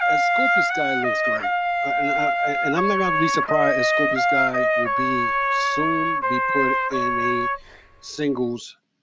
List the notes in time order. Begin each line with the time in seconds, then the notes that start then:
0.00 F5
0.69 F#5
1.03 D#5
1.42 F5
2.76 C#5
3.47 D#5
4.15 F5
4.53 D#5
4.85 C#5
6.22 C5
6.91 C#5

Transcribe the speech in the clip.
As Scorpio Sky looks great. Uh, and, uh, and I'm not gonna be surprised if Scorpio Sky will be soon be put in a singles